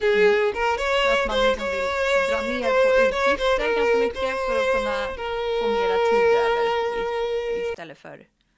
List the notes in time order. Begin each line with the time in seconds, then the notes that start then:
0.00 G#4
0.53 A#4
0.77 C#5
1.30 C5
1.58 C#5
2.62 C5
3.11 C#5
3.37 C5
3.59 A#4
4.14 C5
5.16 A#4